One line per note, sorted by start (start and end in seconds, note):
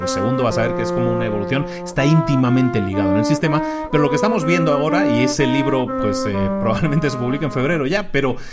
0.00 0.46 C4
0.48 1.94 F3
1.96 2.42 E4
2.42 2.91 F4
2.91 3.40 D4
3.41 3.90 D#4
3.90 4.38 B3
4.38 4.86 C4
4.86 5.35 D4
5.37 5.86 D#4
5.86 6.31 C4
6.31 6.80 G3
6.83 7.80 G#3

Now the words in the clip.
El segundo vas a ver que es como una evolución, está íntimamente ligado en el sistema, pero lo que estamos viendo ahora, y ese libro pues eh, probablemente se publica en febrero ya, pero,